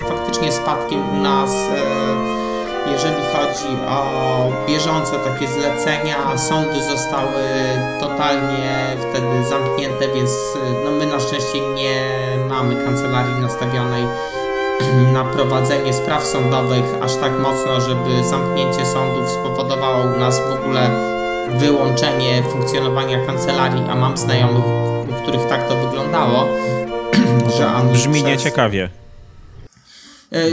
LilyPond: <<
  \new Staff \with { instrumentName = "violin" } { \time 4/4 \tempo 4 = 67 d''4 dis''2 d''4 | dis''4 f''2 g''4 | gis''4 f''4 cis''4 dis''4~ | dis''2 f''4 g''4~ |
g''4 f''2 e''4 | f''2 e''4 f''4 | d''4 c''2 ais'4 | d''4 c''4 d''2 | }
  \new Staff \with { instrumentName = "saxophone" } { \time 4/4 ais'2 c''4 g'4~ | g'4 c''4 ais'2 | gis'2 ais'4 c''4~ | c''2 cis''2 |
c''2 cis''4 c''4~ | c''1 | ais'2 a'4 f'4 | ais'4 c''4 ais'2 | }
  \new Staff \with { instrumentName = "horn" } { \time 4/4 f'4 g'4 f'2 | dis'2 d'4 dis'4~ | dis'4 cis'8 dis'8 f'8 g'8 gis'4~ | gis'2. ais'4 |
g'4 gis'4 g'2 | a'2 g'4 f'4~ | f'4 g'4 f'8 dis'8 d'4 | f'1 | }
  \new Staff \with { instrumentName = "double bass" } { \time 4/4 ais4 g4 a4 b4 | c'8 ais8 gis4 ais4 dis4 | c'4 cis'4 ais4 gis4~ | gis2 cis'4 dis'4 |
e'4 f'4 ais4 c'4 | f2 c'8 ais8 a4 | ais4 dis4 f4 ais,4 | ais4 a4 ais2 | }
>>